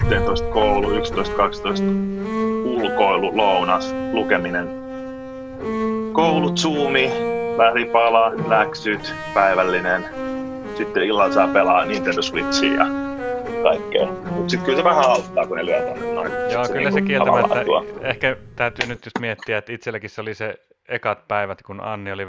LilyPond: \new Staff \with { instrumentName = "double bass" } { \time 4/4 \tempo 4 = 107 ais4 c'8 ais8 gis4 g4 | a4 b4 c'2~ | c'2 a4 f4 | ais2. dis4 |
dis'2 c'4 gis4 | cis'4 c'4 cis'4. b8 | ais8 gis8 fis8 f8 fis2 | b8 ais8 b4 g4 gis4 | }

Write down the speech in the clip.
koulu, 11.12 ulkoilu, lounas, lukeminen, koulu, Zoomi, välipala, läksyt, päivällinen, sitten illalla saa pelaa Nintendo Switchia ja kaikkea. Mutta sitten kyllä se vähän auttaa, kun ne lyö tonne noin. Joo, se kyllä se, se niinku kieltämättä, ehkä täytyy nyt just miettiä, että itselläkin se oli se ekat päivät, kun Anni oli